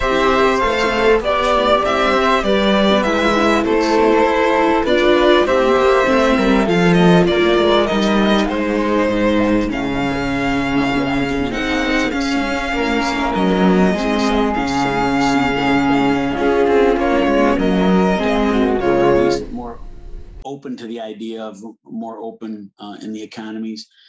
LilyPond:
<<
  \new Staff \with { instrumentName = "violin" } { \time 4/4 \tempo 4 = 99 e''4 f''4 d''4 e''4 | d''4 e''4 c''2 | d''4 e''2 f''8 dis''8 | d''4 dis''4 c''2 |
f''2. fis''4 | f''2 dis''2 | f''2. gis'4 | cis''4 dis''2 cis''4 | }
  \new Staff \with { instrumentName = "flute" } { \time 4/4 c''2 d''4. c''8 | b'2 a'2 | b'4 c''4. ais'8 a'4 | ais'2 gis'2~ |
gis'1~ | gis'4 ais'2 gis'4~ | gis'2. f'4~ | f'4 ais'4 gis'8 fis'8 f'4 | }
  \new Staff \with { instrumentName = "viola" } { \time 4/4 g'4 a'4 g'2~ | g'4 e'2. | f'4 g'4 c'4 f'4~ | f'4 dis'2. |
cis'2. dis'4 | cis'2. c'4 | cis'1~ | cis'2 c'4 gis4 | }
  \new Staff \with { instrumentName = "cello" } { \time 4/4 c'4 a4 b4 c'4 | g4 gis4 a4 e'4 | d'4 c'8 ais8 a8 g8 f4 | ais8 gis8 g4 gis4 gis,4 |
cis2. c'4 | cis'4 ais4 fis4 gis4 | cis2. cis'8 c'8 | ais8 gis8 fis4 gis4 cis4 | }
>>